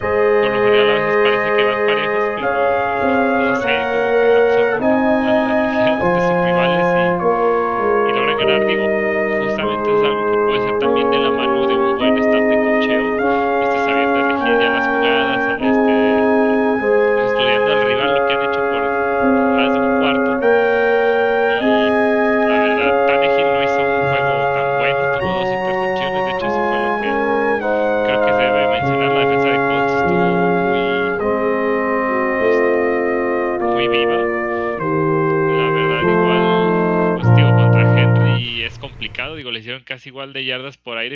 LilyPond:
<<
  \new Staff \with { instrumentName = "trumpet" } { \time 4/4 \tempo 4 = 50 dis''2 f''4 fis''4 | gis''2 cis''4 dis''4 | c''4 cis''4 dis''4 f''4 | g''4 gis''2 f''4~ |
f''4 g''4 gis''4 f''4~ | f''4 ais''4 gis''4 fis''8 f''8~ | f''2 dis''2 | d''4 c''2 ais'4 | }
  \new Staff \with { instrumentName = "horn" } { \time 4/4 c''2 cis''2 | dis''4 c''4 ais'2 | gis'4. g'8 gis'2 | ais'4 gis'4 c''4 cis''4~ |
cis''2 dis''4 cis''4~ | cis''2~ cis''8 ais'8 c''4 | gis'2~ gis'8. fis'16 f'4~ | f'4 g'4 f'8 dis'8 d'4 | }
  \new Staff \with { instrumentName = "trombone" } { \time 4/4 gis'2. ais'4 | dis'4 f'2 dis'4~ | dis'4 cis'4 dis'4 cis'4~ | cis'4 dis'4 gis'2~ |
gis'4 ais'4 gis'2~ | gis'4 fis'4 f'8 cis'8 dis'4 | cis'2 c'2 | ais2 a4 f4 | }
  \new Staff \with { instrumentName = "tuba" } { \time 4/4 gis2 cis'8 c'8 ais4 | c'4 f4 ais8 gis8 g4 | gis4 ais4 c'4 cis'4 | ais4 c'4 gis4 cis'4 |
c'4 ais4 c'4 cis'4 | cis4 fis4 gis2 | cis4 f8 fis8 gis4 a4 | ais4 dis4 f4 ais,4 | }
>>